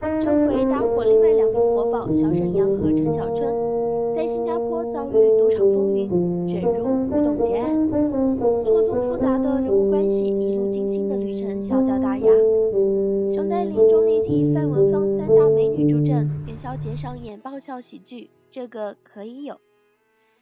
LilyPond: \new Staff \with { instrumentName = "tuba" } { \time 4/4 \tempo 4 = 118 dis'8 d'8 c'8 ais8 a4 ais4 | dis8 f8 g8 dis8 ais2~ | ais2 a4 g4 | f4 ais8 c'8 d'8 ais8 dis'8 d'8 |
c'8 ais8 a8 b8 c'4 g4~ | g2. c'4 | a4 g2 a4 | d4 g4 a4 d4 | }